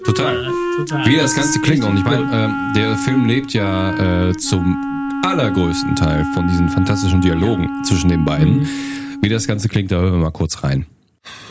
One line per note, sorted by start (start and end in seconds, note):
0.00 0.43 F#4
0.43 0.86 F4
0.86 1.74 D#4
1.74 3.51 C#4
3.51 4.40 D#4
4.41 9.66 C#4